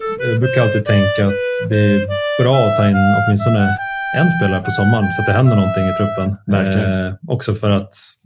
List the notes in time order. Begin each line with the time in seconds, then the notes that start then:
0.00 A4
0.18 B4
0.41 C5
0.85 D5
1.25 B4
1.70 C5
2.08 D5
2.51 E5
2.92 F5
3.38 E5
3.57 F#5
3.77 G5
4.62 F#5
5.00 G5
5.44 E5